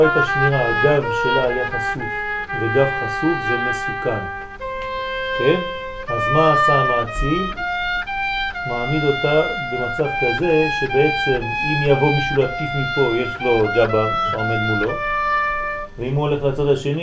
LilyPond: \new Staff \with { instrumentName = "oboe" } { \time 4/4 \tempo 4 = 121 f'8 g'8 gis'4 ais'4 gis'8 g'8 | gis'4 g'2.~ | g'4~ g'16 c''2~ c''8.~ | c''16 d''2 dis''4 f''8.~ |
f''16 g''4 f''2~ f''8.~ | f''16 g''8. gis''4 g''4 gis''4 | g''4 f''2 g''8 f''8 | e''4 f''4 d''2 | }